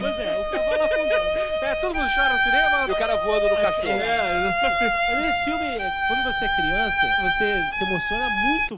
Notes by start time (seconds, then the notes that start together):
0.00 D#5
1.93 G5
2.89 D#5
3.85 F5
5.78 G5
7.72 G#5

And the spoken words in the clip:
pois é, o cavalo afundando. É, todo mundo chora no cinema. E o cara voando no cachorro. É, exatamente. Mas esse filme, quando você é criança, você se emociona muito